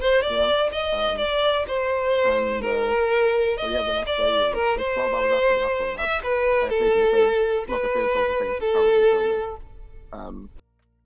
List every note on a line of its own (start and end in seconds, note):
0.00 0.22 C5
0.22 0.70 D5
0.72 1.17 D#5
1.17 1.65 D5
1.67 2.61 C5
2.61 3.57 A#4
3.57 4.05 D#5
4.06 4.53 D5
4.53 4.77 A#4
4.77 5.97 C5
5.97 6.21 E5
6.23 6.69 B4
6.69 7.65 A4
7.68 8.60 B4
8.60 9.56 A4